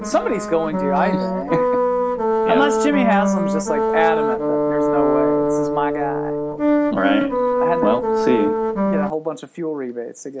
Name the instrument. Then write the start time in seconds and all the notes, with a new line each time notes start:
bassoon
0.00 G#3
0.71 F#3
1.46 B3
2.17 A3
2.90 G3
3.65 A3
4.37 D3
6.57 D4
6.93 C#4
7.28 B3
8.00 A3
8.74 G3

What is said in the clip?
somebody's going to, I think. Yeah. Unless Jimmy Haslam's just like adamant that there's no way. This is my guy. Right. I had to Well, we'll see. get a whole bunch of fuel rebates to get.